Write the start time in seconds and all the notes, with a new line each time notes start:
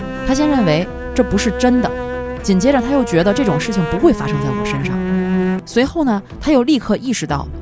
0.00 C4
0.83 B3
2.40 A#3
3.22 B3
3.61 A#3
4.00 G#3
4.81 F#3